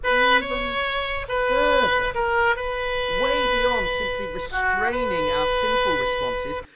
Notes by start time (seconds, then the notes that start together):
0.03 B4
0.40 C#5
1.28 B4
2.14 A#4
2.56 B4
4.51 F#4
4.91 B4